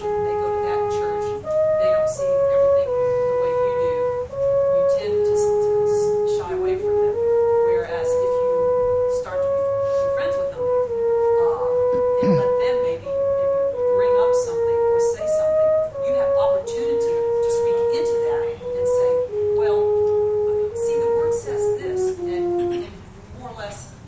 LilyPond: \new Staff \with { instrumentName = "horn" } { \time 4/4 \tempo 4 = 84 gis'2 dis''4 cis''4 | b'2 cis''4 gis'4~ | gis'4 fis'8 gis'8 ais'4 b'4~ | b'4 cis''4.~ cis''16 b'8 ais'8.~ |
ais'16 b'2 cis''4 b'8.~ | b'16 ais'4 dis''4 cis''4 ais'8.~ | ais'2 b'4 gis'4~ | gis'4 ais'4 gis'8 fis'8 f'4 | }